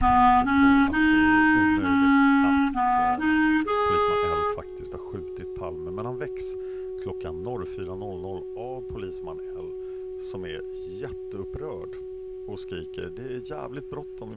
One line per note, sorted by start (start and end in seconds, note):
0.01 0.44 B3
0.44 0.89 C#4
0.90 1.81 D#4
1.81 2.71 C#4
2.73 3.18 B3
3.18 3.63 D#4
3.64 4.54 G#4
4.54 14.31 F#4